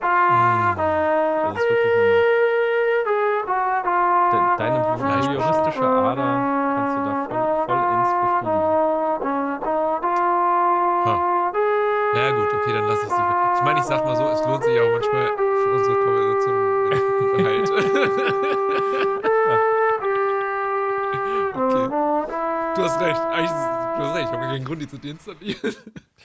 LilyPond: \new Staff \with { instrumentName = "trombone" } { \time 4/4 \tempo 4 = 78 f'4 dis'4 ais'2 | gis'8 fis'8 f'4 dis'8 cis'8 dis'8 c'8 | cis'4. dis'8 f'4 dis'4 | cis'8 dis'8 f'2 gis'4~ |
gis'4 f'4 dis'4 ais'8 gis'8 | g'1~ | g'4 a'4 g'2 | c'8 d'8 e'2. | }